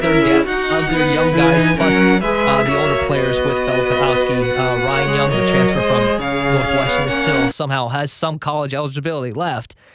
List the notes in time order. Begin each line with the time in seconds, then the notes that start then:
0.00 C#4 E4 A#4 E5
0.22 G#4
0.44 D#4 F#4 F#5
0.91 B3 B4
1.32 E3 E4 G#5
1.53 D#4
1.74 F#3 C#4 A#4 F#5
2.19 G#3 G#4 B4 E5
2.67 A#3 F#4 C#5
3.12 B3 B4 D#5
4.41 F#5
4.87 A#3 C#5
5.05 G#3 G#4
5.30 F#3 A#4 D#5
5.74 G#3 G#4 C5
6.18 C#3 C#5 F5
6.63 C#4
6.85 B3
7.06 A#3 C#4 F#5